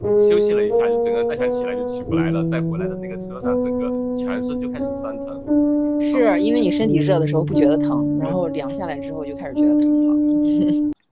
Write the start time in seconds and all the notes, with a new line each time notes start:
0.02 G#3
0.69 A#3
1.37 B3
2.08 E3
2.76 F#3
3.42 B3
4.78 C#4
5.47 D4
6.81 D3
7.52 D4
8.19 C#4
9.54 D4